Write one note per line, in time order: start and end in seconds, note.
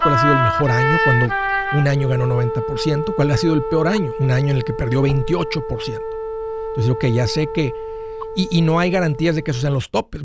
0.00 0.63 E4
0.65 1.28 A4
1.28 1.88 G4
1.88 9.75 A4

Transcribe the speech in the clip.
cuál ha sido el mejor año cuando un año ganó 90%, cuál ha sido el peor año, un año en el que perdió 28%. Entonces, ok, ya sé que y, no hay garantías de que esos sean los topes.